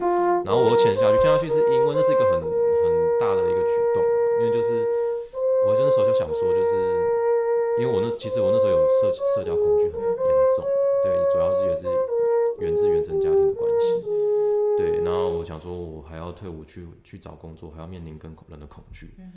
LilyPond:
\new Staff \with { instrumentName = "horn" } { \time 4/4 \tempo 4 = 124 f'4 ais'4 c''4 ais'4 | c''4 ais'2.~ | ais'2. c''4~ | c''4 ais'2.~ |
ais'4 c''2 cis''8 gis'8~ | gis'8 ais'8 c''4 cis''2~ | cis''8 c''8 ais'4 gis'4 g'4 | ais'4 gis'2. | }